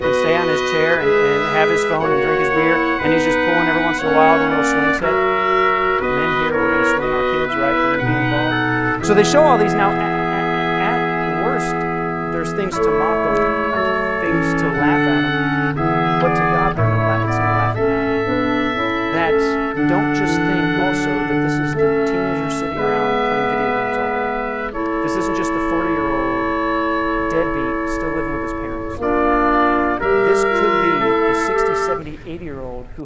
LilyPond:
<<
  \new Staff \with { instrumentName = "oboe" } { \time 4/4 \tempo 4 = 60 dis''4 e''4 fis''2~ | fis''4 e''4 dis''8 cis''8 dis''8 e''8 | fis''4 e''2.~ | e''8. cis''2 fis''4 e''16~ |
e''16 d''8 cis''8 d''8 e''2 fis''16~ | fis''4.~ fis''16 e''2~ e''16~ | e''8. cis''2.~ cis''16~ | cis''4 d''4 e''2 | }
  \new Staff \with { instrumentName = "trumpet" } { \time 4/4 b'2 cis''4 b'4 | cis''8 d''8 ais'4 b'8 ais'8 b'4~ | b'8 a'8 gis'2.~ | gis'8. e'4 a'2 gis'16~ |
gis'8. e'4 a'2~ a'16~ | a'2~ a'8. b'4~ b'16~ | b'8. a'2.~ a'16~ | a'4 f'4 ais'4 a'4 | }
  \new Staff \with { instrumentName = "clarinet" } { \time 4/4 fis'4 gis'4 fis'8 e'8 dis'4 | cis'4 fis'4. e'8 fis'8 e'8 | dis'4 b2.~ | b8. a4. cis'8 d'8 cis'8 b16~ |
b8. a8 b8 cis'8 d'8 e'8 cis'8 d'16~ | d'4.~ d'16 cis'4 b4~ b16~ | b8. e'2.~ e'16~ | e'4 d'4 g'8 f'8 e'8 g'8 | }
  \new Staff \with { instrumentName = "tuba" } { \time 4/4 b4 gis4 ais4 b4 | ais4 fis4 b2 | b,4 e2.~ | e8. a8 gis8 fis8 e8 d4 e16~ |
e8. a,4 a8 b8 cis'8 a8 d16~ | d16 e8 fis8 d8 a4 gis4~ gis16~ | gis8. a2.~ a16~ | a4 ais4 g4 a4 | }
>>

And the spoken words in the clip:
can stay on his chair and, and have his phone and drink his beer, and he's just pulling every once in a while the little swing set. Men here, we're going to swing our kids, right? We're going to be involved. So they show all these. Now, at, at worst, there's things to mock them, things to laugh at them, but to God, they're no la- it's no laughing matter. That don't just think also that this is the teenager sitting around playing video games all day. This isn't just the 40 year old deadbeat still living with his parents. This could be the 60, 70, 80 year old who